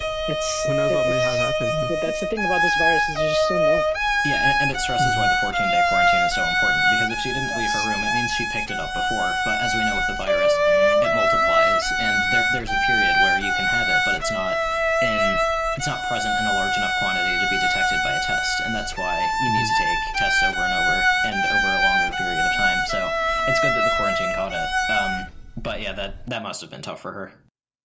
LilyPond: \new Staff \with { instrumentName = "violin" } { \time 4/4 \tempo 4 = 76 dis''2. gis''4 | dis''4 gis''4 fis''4 f''4 | fis''4 gis''2 fis''4~ | fis''4 d''4 e''4 fis''4 |
g''4 fis''4 e''2 | fis''1 | a''4. g''8 fis''4 g''4 | fis''4 e''2 fis''4 | }